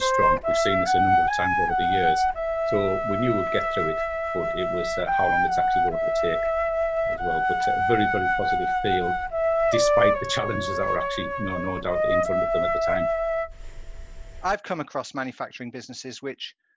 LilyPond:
\new Staff \with { instrumentName = "flute" } { \time 4/4 \tempo 4 = 142 c''4 e''4 fis''4 gis''4 | fis''4. e''2~ e''8~ | e''1 | g''4 fis''4 e''2~ |
e''4 fis''2.~ | fis''2 e''4 d''4 | cis''1 | dis''4 e''2. | }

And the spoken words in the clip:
strong. We've seen this a number of times over the years, so we knew we'd get through it but it was uh, how long it's actually going to take as well. But a uh, very, very positive feel, despite the challenges that were actually, no, no doubt, in front of them at the time. I've come across manufacturing businesses which